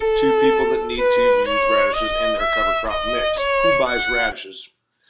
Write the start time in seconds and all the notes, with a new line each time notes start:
0.00 A4
0.97 B4
1.45 C#5
1.93 D#5
2.38 E5
2.89 D#5
3.37 C#5
3.85 F#5